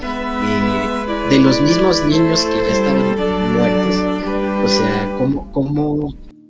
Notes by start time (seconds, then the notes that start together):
0.00 G#3 B3 B4 E5
1.07 E4 D5
2.11 A3 A4 C5
2.67 G3
3.16 F#3 D4 D5
4.22 G3 G4 B4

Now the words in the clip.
eh, de los mismos niños que ya estaban muertos, o sea, como, como